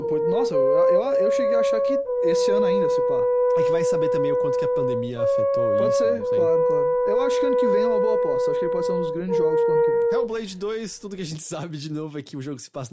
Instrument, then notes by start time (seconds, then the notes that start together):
horn
0.00 A#4
0.52 C5
1.03 C#5
2.05 B4
5.15 C#5
6.19 B4
9.27 A#4